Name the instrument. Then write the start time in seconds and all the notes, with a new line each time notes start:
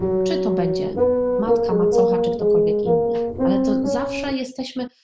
tuba
0.00 F#3
0.96 B3
1.46 A#3
1.69 G#3
1.92 A#3
2.38 G#3
2.86 A#3
3.38 C4
3.83 C#4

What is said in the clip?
Czy to będzie matka, macocha, czy ktokolwiek inny. Ale to zawsze jesteśmy